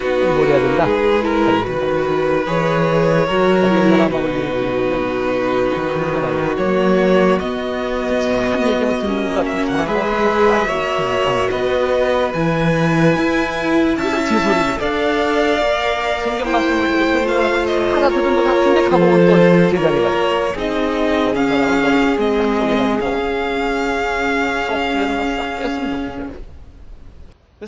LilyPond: <<
  \new Staff \with { instrumentName = "violin" } { \time 4/4 \tempo 4 = 73 b'2. cis''4~ | cis''4 b'2. | cis''4 dis''2~ dis''8 e''16 fis''16 | e''2 dis''4 gis''4~ |
gis''4 a''4 f''2 | g''4 f''8 dis''8 cis''4 c''4 | cis''4 dis''4 f''4 dis''4 | f''1 | }
  \new Staff \with { instrumentName = "violin" } { \time 4/4 fis'4 gis'8 ais'8 b'2 | ais'4 fis'2.~ | fis'1 | b'4 cis''4 b'2~ |
b'4 e''4 d''2 | c''2 ais'4 a'4 | ais'4 gis'2.~ | gis'1 | }
  \new Staff \with { instrumentName = "viola" } { \time 4/4 dis'4. e'8 fis'4 gis'4 | fis'8 e'8 dis'2. | ais4 b2 cis'4 | gis'4 fis'2 e'4~ |
e'2 a'4 ais'4 | e'4 f'2.~ | f'4 dis'4 cis'4 c'4 | cis'1 | }
  \new Staff \with { instrumentName = "cello" } { \time 4/4 b8 ais8 gis4 dis4 e4 | fis4 b,2 dis4 | fis4 b2 ais4 | gis4 ais4 b4 e4 |
e'4 cis'4 d'4 ais4~ | ais8 a4. ais4 f4 | ais4 c'4 cis'4 gis4 | cis'1 | }
>>